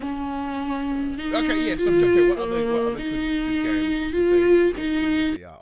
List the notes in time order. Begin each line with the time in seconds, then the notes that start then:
0.00 C#4
1.17 D#4
1.78 F4
2.36 A#3
2.98 D#4
4.13 F4
4.76 D#4